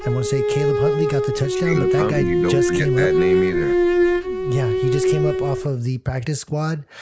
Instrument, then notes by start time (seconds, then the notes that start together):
viola
0.00 G#4
1.41 F#4
2.12 F4
2.83 F#4
3.51 F4
4.22 F#4